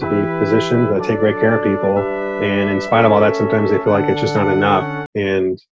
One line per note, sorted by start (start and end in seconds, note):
0.00 0.93 E3
0.00 0.98 E4
0.00 0.96 G4
0.00 0.95 B4
0.93 1.90 F#3
0.93 2.91 D4
0.93 1.93 A4
0.93 1.95 D5
1.93 2.90 G3
1.93 2.90 B4
1.93 3.86 E5
2.90 3.87 A3
2.90 3.89 C#4
2.90 5.06 A4
3.86 5.06 D3
3.86 4.59 D4
3.86 5.06 F#5
4.59 5.06 C#4